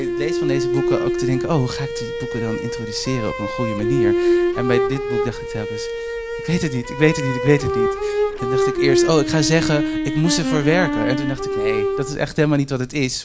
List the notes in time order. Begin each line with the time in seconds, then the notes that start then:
0.00 F4
1.52 A#4
3.04 C5
3.79 F4
4.54 G4
4.93 G#4
5.32 A#4
6.84 B4
7.59 G4
7.96 G#4
8.38 G4
8.75 F4
9.11 D#4
10.24 D4
10.41 C4
10.60 D4
11.37 G4